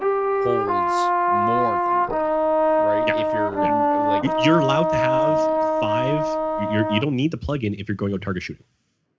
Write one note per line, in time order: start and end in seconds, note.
0.00 0.68 G4
0.68 2.09 F4
2.10 3.52 D#4
3.53 4.23 D4
4.24 7.04 D#4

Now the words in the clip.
holds more than that, right? Yeah, If you're yeah. like, You're allowed to have Yeah. five. you- You're you don't need the plug in if you're going out target shooting.